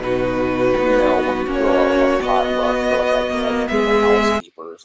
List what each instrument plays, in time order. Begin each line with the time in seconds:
0.00 cello B2, viola D#4, violin F#4 B4
0.77 cello B3
1.46 cello A#3, viola C#4
1.52 violin C#5
2.20 viola B3, cello B3, violin D#5
3.30 cello A#3
3.67 cello G#3, violin G#4 E5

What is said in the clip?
you know, when you throw a, a potluck for like a, a team of housekeepers